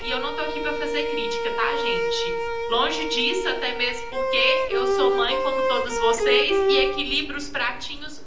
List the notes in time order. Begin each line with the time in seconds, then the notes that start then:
0.00 A#4
4.12 C5
4.70 G4
5.28 C5
5.88 A#4
6.18 G#4
6.48 G4